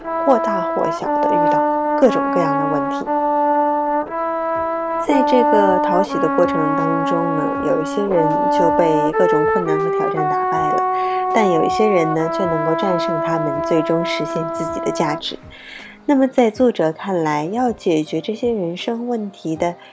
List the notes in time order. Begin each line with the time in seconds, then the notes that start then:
0.00 E4
1.02 D4
2.04 C#4
3.04 D4
4.06 E4
5.10 D4
6.06 C#4
8.14 D4
9.12 A4
9.65 G4
10.16 F#4
12.18 E4